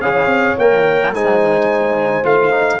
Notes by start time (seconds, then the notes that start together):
0.00 C#4 G#4 C#5 F5
0.26 C4
0.57 A#3 A#4 G5
1.13 G#3 D#4 C5 G#5
2.23 A3 F4 F5
2.51 D#4